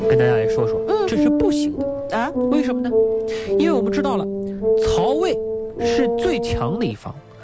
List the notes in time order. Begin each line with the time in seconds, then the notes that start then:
0.00 A3
1.13 D4
1.77 C#4
2.34 B3
2.89 A3
3.46 G3
4.60 A3
5.78 A#3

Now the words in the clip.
跟大家来说说，嗯这是不行的。啊，为什么呢？因为我们知道了，曹魏是最强的一方，